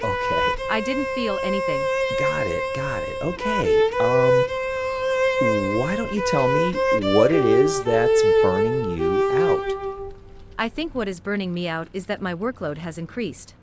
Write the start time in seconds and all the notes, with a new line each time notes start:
0.00 B4
0.57 C5
3.39 B4
3.64 A4
3.91 B4
4.47 C5
6.16 B4
6.73 C5
7.01 D5
7.31 G4
7.85 A4
8.96 G4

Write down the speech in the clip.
Okay. I didn't feel anything. Got it, got it. Okay. Um, why don't you tell me what it is that's burning you out? I think what is burning me out is that my workload has increased.